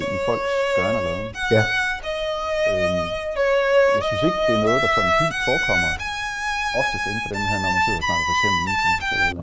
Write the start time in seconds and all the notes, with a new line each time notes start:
0.00 C#5
1.34 F#5
2.03 D#5
3.36 C#5
4.00 D#5
4.67 E5
5.30 F#5
5.99 G#5
7.33 A5
8.01 B5
8.66 A5
9.00 G5